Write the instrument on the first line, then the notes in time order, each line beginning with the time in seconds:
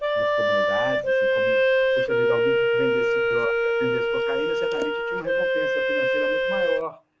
clarinet
0.00 D5
1.03 C5
2.07 A#4
5.24 C5